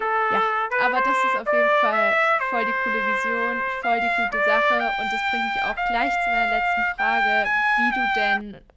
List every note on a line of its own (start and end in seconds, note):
0.00 0.70 A4
0.70 0.94 B4
0.95 1.43 C5
1.46 1.91 D5
1.91 2.39 E5
2.39 3.83 C5
3.83 4.31 F5
4.31 4.79 D5
4.79 5.75 G5
5.76 6.96 F5
6.97 7.44 G5
7.44 7.91 G#5
7.91 8.39 G5